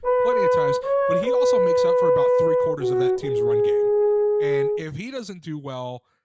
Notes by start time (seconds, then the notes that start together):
0.03 B4
0.82 C#5
1.23 B4
2.79 F#4
3.22 G#4